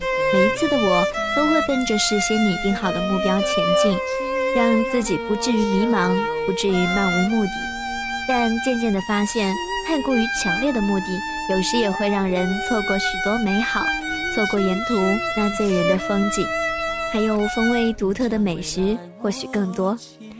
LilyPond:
\new Staff \with { instrumentName = "violin" } { \time 4/4 \tempo 4 = 107 c''4 d''4 e''4 f''4~ | f''4 dis''4 d''4 c''4~ | c''4 ais'2. | f''4 g''2. |
ais''2 g''4 a''4~ | a''2 fis''2 | g''4 fis''4 e''2 | d''8 e''2~ e''8 fis''4 | }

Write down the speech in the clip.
每一次的我都会奔着事先拟定好的目标前进，让自己不至于迷茫，不至于漫无目的。但渐渐的发现，太过于强烈的目的，有时也会让人错过许多美好，错过沿途那醉人的风景，还有风味独特的美食，或许更多。